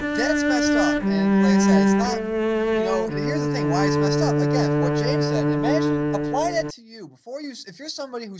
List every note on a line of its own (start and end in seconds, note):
0.00 1.01 D4
1.01 2.05 G3
2.05 3.08 A3
3.09 6.71 D3